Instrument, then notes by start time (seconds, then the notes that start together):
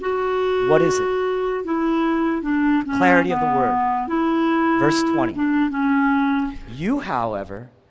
clarinet
0.00 F#4
1.64 E4
2.42 D4
2.84 C#4
3.26 B3
4.07 E4
5.35 D4
5.69 C#4